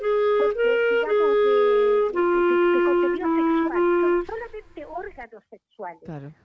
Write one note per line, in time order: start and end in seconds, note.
0.00 0.53 G#4
0.54 1.06 A#4
1.06 2.11 G#4
2.13 3.18 F4
3.20 3.71 E4
3.71 4.23 F4